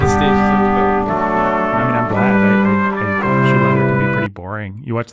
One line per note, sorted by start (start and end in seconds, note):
0.00 1.07 G3
0.00 1.06 B3
0.00 3.24 D4
0.00 1.06 G4
1.06 2.13 F#3
1.06 2.13 A3
1.06 2.15 A4
2.13 3.20 G3
2.13 4.26 G3
2.13 2.65 B4
2.65 2.91 C5
2.96 3.22 D5
3.22 4.26 C3
3.22 4.26 E4
3.22 3.75 C5
3.76 4.26 B4